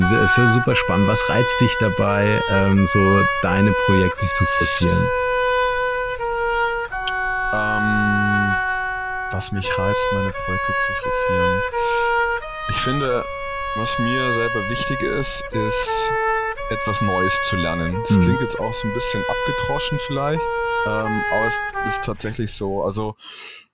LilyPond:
\new Staff \with { instrumentName = "oboe" } { \time 4/4 \tempo 4 = 87 fis'4 b'2 ais'4 | cis''4 b'4 cis''4 b'4~ | b'4 ais'4 fis'2~ | fis'2 b'4 cis''4 |
b'4 ais'4 dis''4 cis''4~ | cis''2~ cis''8 b'8 a'4 | cis''2 ais'4 b'4~ | b'4. ais'4 gis'4 g'8 | }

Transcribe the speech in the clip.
Das ist ja super spannend. Was reizt dich dabei, ähm, so deine Projekte zu forcieren? Ähm, was mich reizt, meine Projekte zu forcieren. Ich finde, was mir selber wichtig ist, ist etwas Neues zu lernen. Das mhm. klingt jetzt auch so ein bisschen abgedroschen vielleicht, ähm, aber es ist tatsächlich so. Also